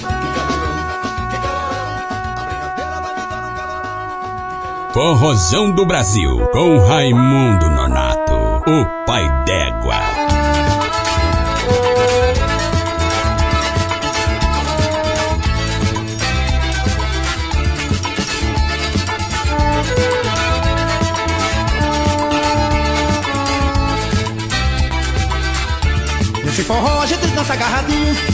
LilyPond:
\new Staff \with { instrumentName = "trombone" } { \time 4/4 \tempo 4 = 80 fis'1~ | fis'1~ | fis'8 b4 e'4 dis'4 e'8~ | e'4. d'4 e'4 b8~ |
b8 e'2. dis'8~ | dis'8 e'2.~ e'8~ | e'2 d'8 b'8 e'4~ | e'4 d'2 cis'4 | }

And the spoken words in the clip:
Que calorão, que calorão. A brincadeira vai me dando calorão. Forrozão do Brasil, com Raimundo Nonato, o pai d'égua. Forró a gente dança agarradinho,